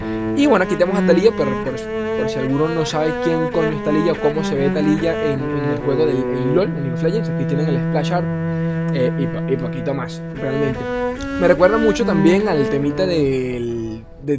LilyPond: \new Staff \with { instrumentName = "cello" } { \time 4/4 \tempo 4 = 145 a,4 a8 gis8 fis4 gis4 | a2 ais4 b4~ | b8 a8 gis4 a8 g8 fis8 g8 | a4 d4 b,2 |
e1~ | e1~ | e4 a4 b4 cis'4 | d'4 g4 a4 d4 | }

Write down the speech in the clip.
Y bueno, aquí tenemos a Talilla, pero por, si alguno no sabe quién coño es Talilla o cómo se ve Talilla en, el juego del LOL, en League of Legends. Aquí tienen el splash art eh, y, poquito más, realmente. Me recuerda mucho también al temita del,